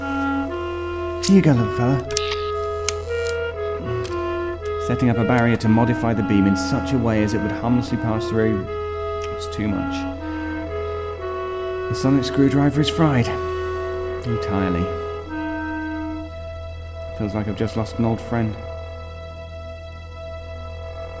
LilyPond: \new Staff \with { instrumentName = "clarinet" } { \time 4/4 \tempo 4 = 118 cis'4 f'2 fis'4 | gis'2 ais'4 gis'8 fis'8 | f'4 gis'4 ais'4 dis'4 | cis'2 dis'4 cis'8 dis'8 |
f'8 fis'8 gis'2 cis'4 | dis'4 gis'4 fis'2~ | fis'4 gis'4 fis'2 | gis'2 dis'2 | }